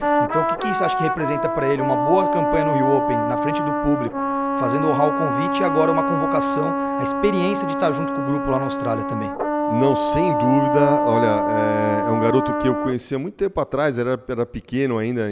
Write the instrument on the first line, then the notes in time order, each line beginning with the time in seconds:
trombone
0.00 D4
0.29 E4
0.59 F#4
1.18 E4
1.76 D4
4.10 C#4
9.41 D4